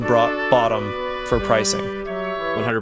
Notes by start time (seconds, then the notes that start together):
0.00 D4 F#4 A4 D5
0.68 B3 B4
1.36 G3 G4
2.04 F#3 C#5 E5
2.37 E3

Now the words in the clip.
bro- bottom for pricing, One hundred